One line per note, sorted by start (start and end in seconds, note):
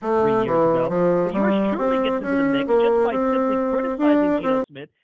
0.01 0.46 A3
0.46 0.88 E3
0.88 1.32 F3
1.32 1.76 G3
1.77 2.21 C4
2.21 2.66 C#4
2.67 3.10 A#3
3.10 3.97 C4
3.97 4.42 D4
4.42 4.64 C4